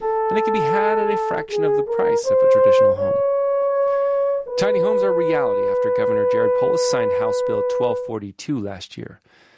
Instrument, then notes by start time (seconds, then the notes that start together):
horn
0.00 A4
1.48 G#4
1.86 A#4
2.24 C5
2.96 C#5
4.46 B4